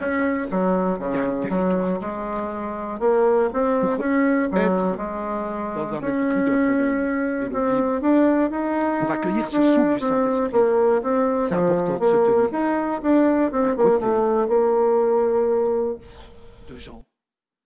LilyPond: \new Staff \with { instrumentName = "bassoon" } { \time 4/4 \tempo 4 = 120 cis'4 fis4 cis4 fis4 | gis2 ais4 c'4 | cis'4 fis4 gis2 | cis'2. c'4 |
d'4 dis'2 d'4 | c'4 ais4 c'4 f4 | ais4 dis'4 d'4 c'8 ais8 | a4 ais2. | }